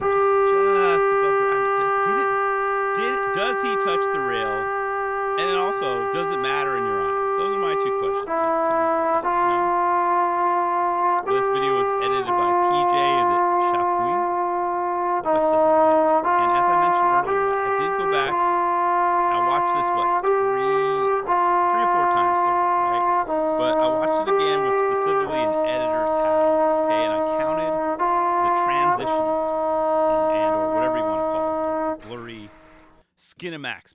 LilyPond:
\new Staff \with { instrumentName = "trombone" } { \time 4/4 \tempo 4 = 60 g'1~ | g'1~ | g'16 e'4 f'2 g'8.~ | g'16 f'2. dis'8.~ |
dis'16 f'4 g'4 f'4.~ f'16~ | f'16 g'4 f'2 dis'8.~ | dis'16 g'4 dis'2~ dis'8. | f'4 dis'2. | }